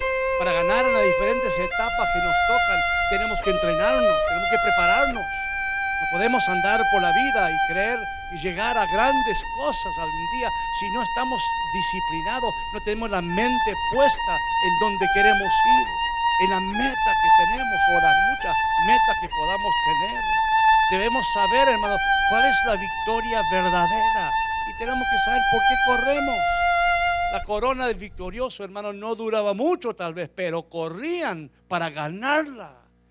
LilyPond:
\new Staff \with { instrumentName = "violin" } { \time 4/4 \tempo 4 = 70 c''2 f''2 | dis''4 f''4 g''2~ | g''2 a''4 ais''4~ | ais''2.~ ais''8 a''8 |
ais''16 a''16 ais''4 g''8 a''8 ais''4 gis''16 a''16~ | a''8 g''4 a''4 ais''4 a''8~ | a''8 ais''4 g''4 a''4.~ | a''4 g''4. f''4. | }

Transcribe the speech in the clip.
Para ganar en las diferentes etapas que nos tocan, tenemos que entrenarnos, tenemos que prepararnos. No podemos andar por la vida y creer y llegar a grandes cosas algún día si no estamos disciplinados, no tenemos la mente puesta en donde queremos ir en la meta que tenemos o las muchas metas que podamos tener. Debemos saber, hermano, cuál es la victoria verdadera y tenemos que saber por qué corremos. La corona del victorioso, hermano, no duraba mucho tal vez, pero corrían para ganarla.